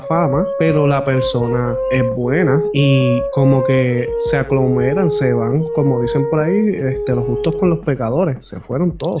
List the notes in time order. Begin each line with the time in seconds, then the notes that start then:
0.00 C#5
1.08 C5
1.33 A#4
1.62 C5
2.21 G#4
2.75 C#5
3.31 C5
3.88 A#4
4.44 G#4
5.56 A#4
6.71 G#4